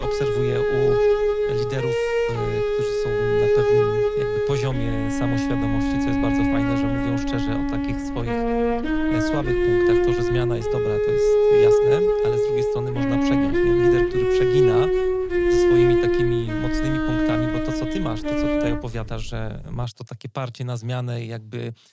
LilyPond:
\new Staff \with { instrumentName = "viola" } { \time 4/4 \tempo 4 = 102 gis'2. ais'4 | gis'1 | cis'1~ | cis'2 ais4 dis'4 |
f'2 gis'2~ | gis'2 cis'4 f'4 | fis'2 f'2 | dis'2. d'4 | }